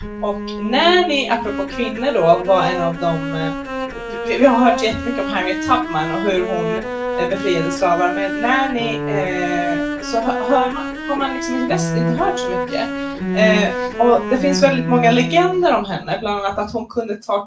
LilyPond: \new Staff \with { instrumentName = "cello" } { \time 4/4 \tempo 4 = 123 gis2. cis'8 c'8 | ais4 c'4 cis'4. c'8 | ais4 c'4 cis'4 dis'4 | e'4 a4 b4 cis'4 |
d'2 d4 d'4~ | d'8 cis'8 b4 cis'8 dis'8 e'4 | e4 b4 cis'4 fis4 | b8 a8 gis8 fis8 e2 | }